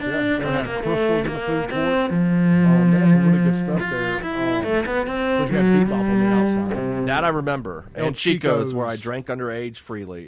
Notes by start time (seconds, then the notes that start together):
0.00 D4
0.43 C4
0.64 A#3
0.83 A3
1.27 A#3
1.70 C4
2.09 F3
3.79 F4
4.22 E4
4.63 A3
4.86 B3
5.06 C4
5.50 F#3
5.86 G3
6.74 C3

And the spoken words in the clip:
yeah, they Okay. had Krystals in the food court. Um, they had some really good stuff there. Um, of course, you had Bebop on the outside. That I remember. El and Chico's, where I drank underage freely.